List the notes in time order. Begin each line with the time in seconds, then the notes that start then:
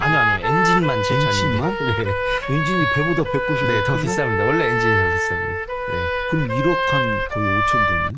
0.00 G#4
0.42 A4
0.81 B4
1.62 A#4
2.04 B4
2.41 C#5
3.24 B4
4.05 A4
5.68 B4
6.48 C5
7.30 D5